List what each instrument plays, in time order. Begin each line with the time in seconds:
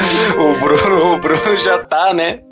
0.00 tuba F3, trombone F4, horn A4, trumpet C5
0.28 tuba G3, horn A#4
0.61 tuba A3, horn C5
0.90 tuba F3, horn A4
1.21 tuba A#3, horn A#4, trumpet D5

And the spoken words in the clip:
o, Bruno, o Bruno já tá, né?